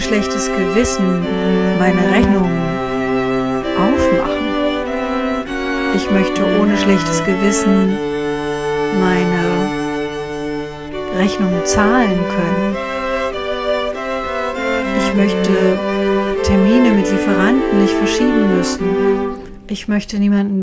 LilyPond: <<
  \new Staff \with { instrumentName = "violin" } { \time 4/4 \tempo 4 = 99 e''2 d''2 | e''2 d''8 c''8 d''4 | e''4 fis''4 d''4 e''4~ | e''4 fis''2.~ |
fis''2 d''2~ | d''4 e''4 d''4 e''4 | f''8 e''8 d''2 c''4 | b'4 a'2 g'4 | }
  \new Staff \with { instrumentName = "violin" } { \time 4/4 g'2 a'4 g'4~ | g'1~ | g'4 fis'2 b'4 | a'1~ |
a'2 fis'4 g'4 | b'4 c''4 d''4 c''4~ | c''2 b'4 a'4~ | a'8 g'4. fis'4 g'4 | }
  \new Staff \with { instrumentName = "viola" } { \time 4/4 c'2. b4 | c'2 e'4 d'4 | c'4 cis'4 d'2 | cis'4 d'2.~ |
d'1 | g'1 | c'4 a'4 g'4. fis'16 e'16 | d'4 e'4 d'8 c'8 b4 | }
  \new Staff \with { instrumentName = "cello" } { \time 4/4 c'2 fis4 g4 | c2 c'4 b4~ | b4 ais4 b8 fis8 g8 e8 | a4 d2.~ |
d2. b4 | g4 c'4 b4 c'8 b8 | a8 g8 fis4 g4 a4 | b4 c'8 a8 d'4 g4 | }
>>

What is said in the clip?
schlechtes Gewissen meine Rechnungen aufmachen. Ich möchte ohne schlechtes Gewissen meine Rechnungen zahlen können. Ich möchte Termine mit Lieferanten nicht verschieben müssen. Ich möchte niemanden